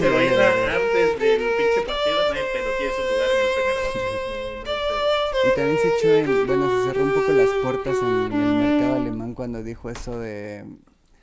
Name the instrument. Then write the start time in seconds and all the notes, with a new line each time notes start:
violin
0.00 C5
0.70 A#4
1.19 A4
1.39 A#4
1.88 D5
2.34 C5
4.65 D5
5.32 C5
5.56 A#4
6.01 A4
6.26 G4
6.47 F#4
6.93 G4
7.87 F#4
8.30 D4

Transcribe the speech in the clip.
le vale verga. antes del pinche partido, no hay pedo, tienes un lugar en el Fenerbahce, no, no hay pedo. Y también se echó en, bueno, se cerró un poco las puertas en el mercado alemán cuando dijo eso de,